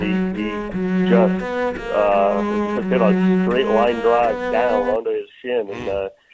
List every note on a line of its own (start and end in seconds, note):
0.00 0.35 F#3
0.36 0.71 G#3
0.73 1.40 F#3
1.40 1.75 B3
1.76 2.12 A#3
2.12 2.80 G#3
2.80 3.51 F#3
3.52 3.88 G#3
3.88 4.23 A#3
4.24 4.95 B3